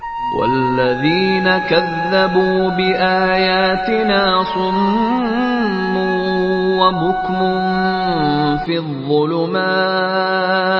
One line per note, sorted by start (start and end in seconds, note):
0.00 0.85 A#5
0.85 2.57 G#5
2.57 4.31 F#5
4.32 5.19 A#5
5.20 6.91 G#5
6.91 8.64 F#5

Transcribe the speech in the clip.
والذين كذبوا بآياتنا صم وبكم في الظلمات